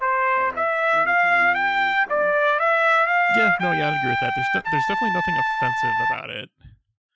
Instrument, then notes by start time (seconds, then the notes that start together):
trumpet
0.00 C5
0.56 E5
1.06 F5
1.54 G5
2.09 D5
2.59 E5
3.06 F5
3.59 G5
4.64 A5